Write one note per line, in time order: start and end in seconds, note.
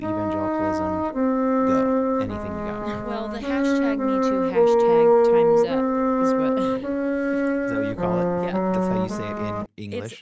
0.00 1.13 D#4
1.13 2.26 C4
2.27 3.41 G#3
3.41 3.97 C#4
3.97 4.53 C4
4.53 5.66 A#3
5.67 6.80 C4
6.81 7.94 C#4
7.97 8.51 F3
8.51 9.08 F#3
9.08 9.64 G#3